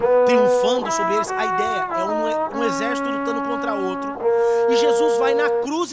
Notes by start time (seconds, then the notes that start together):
0.00 B3
0.85 E4
1.27 F#4
1.89 E4
2.08 D#4
2.51 C#4
4.21 A#3